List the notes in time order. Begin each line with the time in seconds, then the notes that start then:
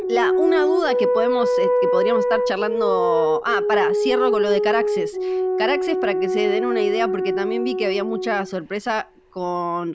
0.00 F#4
0.83 B4
2.57 A#4
3.45 G#4
5.12 F#4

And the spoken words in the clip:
la, una duda que podemos, eh, que podríamos estar charlando. Ah, para, cierro con lo de Caraxes. Caraxes, para que se den una idea, porque también vi que había mucha sorpresa con